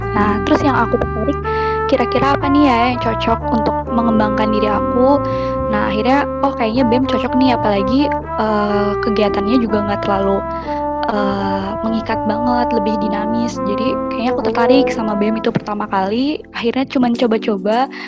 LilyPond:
\new Staff \with { instrumentName = "trombone" } { \time 4/4 \tempo 4 = 124 g'2. a'4 | g'4 f'4 e'4 d'4 | c'1~ | c'2 d'8 c'8 d'4 |
c'8 d'8 e'8 f'8 g'2 | e'2 d'4 c'8 d'8 | e'4 d'2. | c'4. b16 a16 b4 e'4 | }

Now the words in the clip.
Nah, hmm. terus yang aku tertarik kira-kira apa nih ya yang cocok untuk mengembangkan diri aku. Nah, akhirnya oh kayaknya BEM cocok nih apalagi uh, kegiatannya juga nggak terlalu uh, mengikat banget, lebih dinamis. Jadi kayaknya aku tertarik sama BEM itu pertama kali. Akhirnya cuma coba-coba,